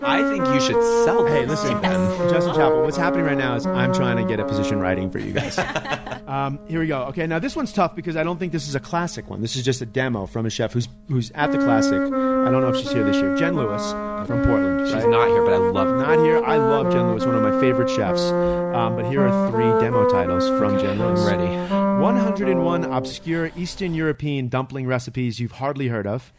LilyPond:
\new Staff \with { instrumentName = "bassoon" } { \time 4/4 \tempo 4 = 83 cis'8 c'8 ais4 gis8 fis8 f8 dis8 | cis4 fis4 cis4 gis4~ | gis1~ | gis2.~ gis8. cis'16~ |
cis'8. c'4 cis'4 gis4 cis'16~ | cis'8. ais4 c'8 ais8 a8 f8 c'16~ | c'4 f4. g8 a8 b8 | c'4 f4 g4 c4 | }